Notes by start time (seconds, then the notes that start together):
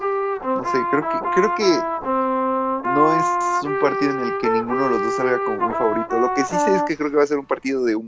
0.00 G4
0.42 C4
0.63 F4
1.01 E4
1.24 F4
1.61 E4
2.04 C4
2.83 F4
3.65 G4
4.43 A4
4.69 G4
5.59 F4
5.71 E4
6.09 F#4
6.51 D4